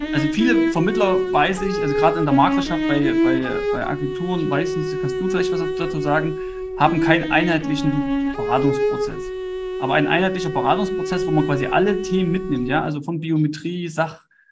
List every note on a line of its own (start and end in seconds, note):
0.00 0.36 D#4
0.38 0.74 E4
0.74 1.50 F#4
1.56 2.27 G#4
2.27 2.65 C#4
2.65 3.01 D#4
3.01 3.39 E4
3.43 3.81 G#4
3.81 6.84 F#4
6.84 7.20 E4
7.20 7.58 D#4
7.62 8.33 C#4
8.33 9.09 G#4
9.12 12.89 F#4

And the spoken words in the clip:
Also viele Vermittler weiß ich, also gerade in der Maklerschaft bei, bei, bei Agenturen, weiß ich nicht, kannst du vielleicht was dazu sagen, haben keinen einheitlichen Beratungsprozess. Aber ein einheitlicher Beratungsprozess, wo man quasi alle Themen mitnimmt, ja, also von Biometrie, Sach,